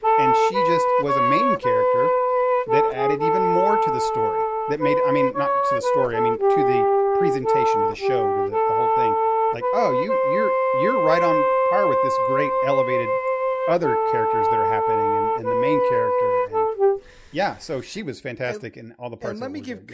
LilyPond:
\new Staff \with { instrumentName = "saxophone" } { \time 4/4 \tempo 4 = 113 a'4 b'4 cis''4 b'4~ | b'4 a'8 gis'8 a'2~ | a'4 b'4 cis''4 b'8 a'8 | g'2 a'4 g'4 |
a'2 b'4 c''4~ | c''1~ | c''2 a'2~ | a'4 b'2 a'8 g'8 | }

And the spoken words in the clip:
and she just was a main character that added even more to the story that made i mean not to the story i mean to the presentation to the show to the, the whole thing. Like oh you you're you're right on par with this great elevated other characters that are happening and and the main character and yeah so she was fantastic in all the parts And let me give good.